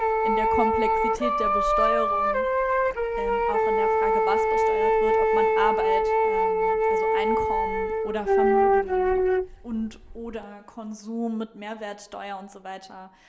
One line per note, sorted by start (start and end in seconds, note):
0.00 1.18 A4
1.20 2.33 D5
2.33 2.92 C5
2.95 3.53 A#4
3.53 8.24 A4
8.24 8.83 G4
8.84 9.43 F#4